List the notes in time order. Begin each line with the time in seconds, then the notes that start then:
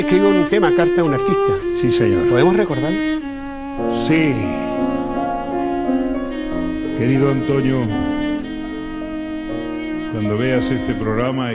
0.00 D4
0.49 F4
1.05 G4
1.61 F4
2.69 D#4
3.20 C#4
6.30 D#4
7.88 D4
8.43 D#4